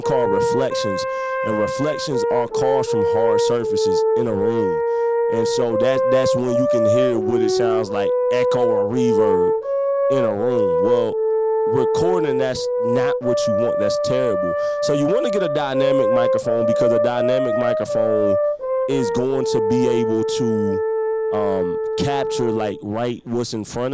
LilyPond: \new Staff \with { instrumentName = "horn" } { \time 4/4 \tempo 4 = 84 ais'4 c''2 ais'8 a'8 | ais'4 a'4 ais'2 | c''4 d''4 fis'4 b'4~ | b'8 a'4 cis''4 b'4 a'8~ |
a'4. b'4 d''4.~ | d''2 c''4 d''4 | dis''4 d''4 c''8 ais'8 a'4~ | a'1 | }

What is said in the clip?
called reflections and reflections are caused from hard surfaces in a room and so that that's when you can hear what it sounds like echo or reverb in a room well recording that's not what you want that's terrible so you want to get a dynamic microphone because a dynamic microphone is going to be able to um, capture like right what's in front